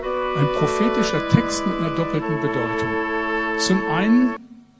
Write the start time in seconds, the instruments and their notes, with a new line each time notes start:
0.00 bassoon B3, clarinet F#4, oboe B4, flute D5
0.55 bassoon A3
1.11 bassoon G#3, clarinet E4
2.19 bassoon A3, oboe A4, flute C#5